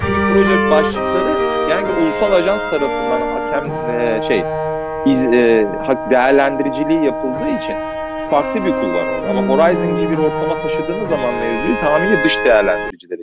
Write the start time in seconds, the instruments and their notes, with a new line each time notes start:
0.00 double bass G3, trombone G4, violin A#4, oboe D5
0.45 trombone F4, violin A4
0.92 double bass C4, trombone D#4, violin G4, oboe D#5
1.37 double bass A#3
1.83 double bass G#3, violin C5, oboe F5
2.75 double bass A#3, trombone D4, violin A#4
3.66 double bass D#3, trombone D#4, oboe G5
7.38 double bass D#4
8.29 double bass C4, violin C5
9.21 double bass G3, violin A#4
9.68 double bass F3, violin G#4
10.13 double bass D#3, violin A#4
11.07 double bass G#3, violin C5, oboe G#5